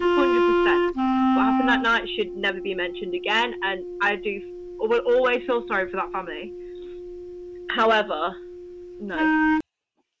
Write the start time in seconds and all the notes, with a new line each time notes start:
0.00 F4
0.94 C4
1.85 F4
9.14 D#4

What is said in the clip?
Hundred percent what happened that night should never be mentioned again and i do will always feel sorry for that family however no